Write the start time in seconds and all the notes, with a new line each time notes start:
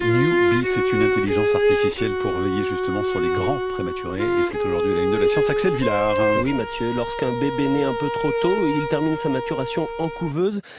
0.00 F4
0.62 F#4
1.27 G#4
1.97 F#4
4.17 F4
4.52 G#4
5.80 C5
6.45 A#4